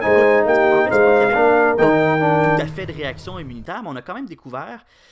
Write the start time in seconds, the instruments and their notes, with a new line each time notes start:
0.00 tuba G#3, trombone D#4, horn C5, trumpet G#5
0.45 tuba A#3, horn G4, trumpet G5
0.87 tuba G#3, horn C5, trumpet F5
1.33 tuba A#3, trombone D4, horn A#4
1.77 tuba D#3, trombone D#4, trumpet G5
2.19 trombone D4